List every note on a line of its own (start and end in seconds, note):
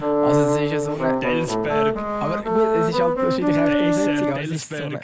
0.00 0.96 D3
0.98 1.22 C3
1.22 1.46 B2
1.46 1.68 A2
1.68 1.92 A3
1.94 2.42 G#3
2.43 2.91 A3
2.91 3.15 B3
3.15 3.39 C4
3.39 4.35 D4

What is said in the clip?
Also es ist ja so eine... Delsberg. Aber gut, es ist halt wahrscheinlich einfach die Umsetzung, aber es ist so Delsberg.